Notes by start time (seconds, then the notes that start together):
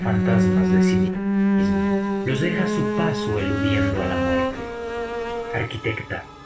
0.00 F#3
1.15 G3
2.29 G#3
3.39 C#4
3.97 C4
4.54 A#3